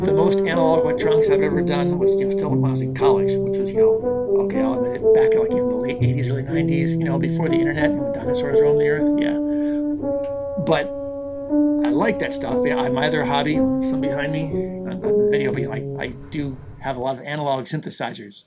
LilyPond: \new Staff \with { instrumentName = "tuba" } { \time 4/4 \tempo 4 = 120 g4 c'8 b8 a8 g8 f4 | g4 c4 g4. a8 | b8 g8 c'8 b8 a4 b4 | b,4 e2 e'8 d'8 |
cis'8 b8 a4 d'2 | cis'2. d'4 | cis'4 b2 c'4 | cis'4 fis4 gis4 cis4 | }